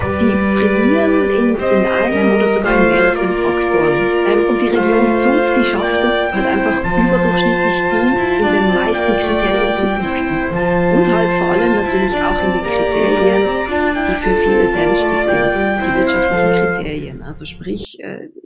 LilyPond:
<<
  \new Staff \with { instrumentName = "trumpet" } { \time 4/4 \tempo 4 = 114 d''2. dis''4~ | dis''4 f''4 d''2~ | d''4 f''2 g''4~ | g''4 a''2.~ |
a''4 g''2. | a''1 | ais''2 a''8 g''8 a''4~ | a''4 g''4. f''4. | }
  \new Staff \with { instrumentName = "violin" } { \time 4/4 b'2. c''4 | ais'4 c''4 ais'2~ | ais'4 c''2 d''4 | c''1 |
d''2. c''4~ | c''2. d''4~ | d''2. a'4 | d''2 c''2 | }
  \new Staff \with { instrumentName = "viola" } { \time 4/4 g'1~ | g'4 f'2.~ | f'1 | e'4 f'2.~ |
f'2. e'4 | f'1 | g'2 f'8 e'8 f'4~ | f'2 e'4 a'4 | }
  \new Staff \with { instrumentName = "double bass" } { \time 4/4 g2. c'4 | g4 a4 ais2~ | ais4 a2 ais4 | c'4 f2 f'8 e'8 |
d'8 c'8 ais8 a8 ais8 g8 c'4 | f2 f'8 e'8 d'8 c'8 | ais8 a8 ais8 c'8 d'4. c'8 | ais8 a8 ais8 g8 c'4 f4 | }
>>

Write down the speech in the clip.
die brillieren in, in einem oder sogar in mehreren Faktoren. Ähm, und die Region Zug, die schafft es halt einfach überdurchschnittlich gut, in den meisten Kriterien zu punkten. Und halt vor allem natürlich auch in den Kriterien, die für viele sehr wichtig sind die wirtschaftlichen Kriterien, also sprich äh,